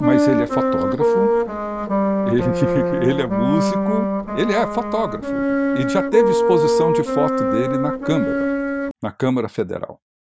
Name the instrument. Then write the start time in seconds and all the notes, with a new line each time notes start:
bassoon
0.00 D4
0.49 C4
0.98 A#3
1.46 G#3
1.88 G3
2.38 F3
3.28 G3
4.26 G#3
5.20 C#4
6.11 A#3
7.04 C4
8.00 C#4